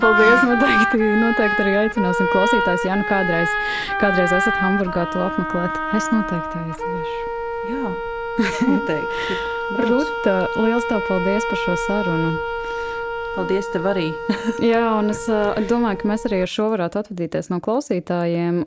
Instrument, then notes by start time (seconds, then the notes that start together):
oboe
0.00 F4
0.48 G4
0.99 G#4
1.95 A#4
2.90 G#4
3.87 G4
4.84 D#4
6.78 A#4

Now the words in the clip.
paldies. Noteikti, noteikti arī aicināsim klausītājus. Ja nu kādreiz, kādreiz esat Hamburgā to apmeklēt, es noteikti aiziešu. Jā, noteikti. Ruta, liels tev paldies par šo sarunu. Paldies, tev arī. Jā, un es domāju, ka mēs arī ar šo varētu atvadīties no klausītājiem.